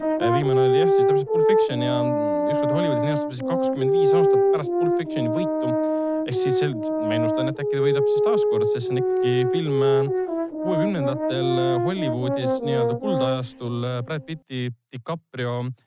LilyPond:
\new Staff \with { instrumentName = "horn" } { \time 4/4 \tempo 4 = 143 dis'8 f'8 g'2 a'4 | d'1 | c'4 g'2 f'4 | dis'2. fis'4 |
dis'2 gis'2~ | gis'4 fis'2 gis'4 | fis'8 e'8 dis'4 cis'8 dis'8 f'4~ | f'8 dis'8 cis'8 c'8 ais4 c'4 | }